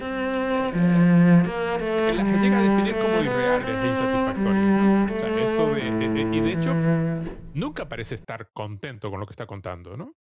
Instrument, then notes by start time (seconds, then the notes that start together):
cello
0.00 C4
0.73 F3
1.45 A#3
1.79 A3
2.16 G3
2.89 A3
3.24 B3
3.62 C4
4.35 G3
5.08 A3
5.79 A2
6.53 E3